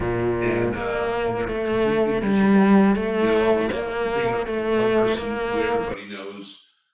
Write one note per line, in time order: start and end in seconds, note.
0.00 0.74 A#2
0.74 1.47 A#3
1.47 2.22 A3
2.22 2.95 G3
2.95 3.69 A3
3.72 4.46 A#3
4.46 5.17 A3
5.17 5.91 A#3